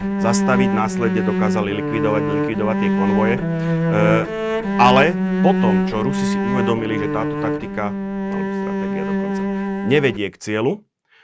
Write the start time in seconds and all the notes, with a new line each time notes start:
0.00 G3
0.83 F#3
1.67 D3
2.53 G3
3.40 E3
4.25 A3
4.63 G3
5.06 F#3
5.93 G3
6.76 D3
7.60 G3